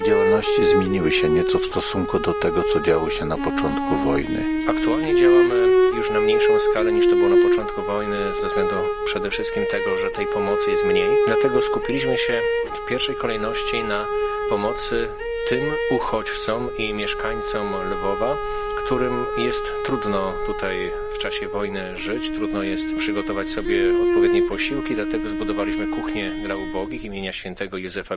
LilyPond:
\new Staff \with { instrumentName = "viola" } { \time 4/4 \tempo 4 = 71 a'8 gis'8 fis'4 gis'2 | cis'4 dis'4 f'8 fis'8 gis'4 | f'4 gis'2 ais'4 | gis'2 ais'4 gis'4~ |
gis'2 ais'4 gis'4~ | gis'1~ | gis'2 dis'2 | f'4 dis'2. | }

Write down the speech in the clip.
działalności zmieniły się nieco w stosunku do tego, co działo się na początku wojny. Aktualnie działamy już na mniejszą skalę niż to było na początku wojny, ze względu przede wszystkim tego, że tej pomocy jest mniej. Dlatego skupiliśmy się w pierwszej kolejności na pomocy tym uchodźcom i mieszkańcom Lwowa, którym jest trudno tutaj w czasie wojny żyć, trudno jest przygotować sobie odpowiednie posiłki, dlatego zbudowaliśmy kuchnię dla ubogich imienia świętego Józefa